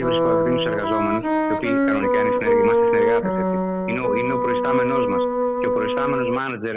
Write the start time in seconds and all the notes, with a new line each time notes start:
0.00 E3
0.81 E4
1.22 D#4
1.62 C#4
1.99 B3
2.44 A#3
3.21 F#3
3.99 B3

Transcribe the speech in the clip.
ύβρι που απευθύνουν στους εργαζόμενους, οι οποίοι κανονικά είναι συνεργα... είμαστε συνεργάτες, είναι, ο, είναι ο προϊστάμενός μας. Και ο προϊστάμενος μάνατζερ